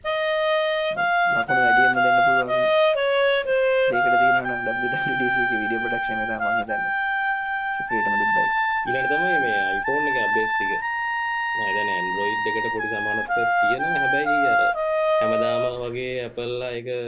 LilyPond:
\new Staff \with { instrumentName = "clarinet" } { \time 4/4 \tempo 4 = 122 dis''2 f''4 fis''4 | f''4 dis''4 cis''4 c''4 | f''4 g''2.~ | g''4 f''8 g''2~ g''8 |
a''2 g''2 | a''2 ais''2~ | ais''2 gis''4 f''4 | g''4 f''4 dis''2 | }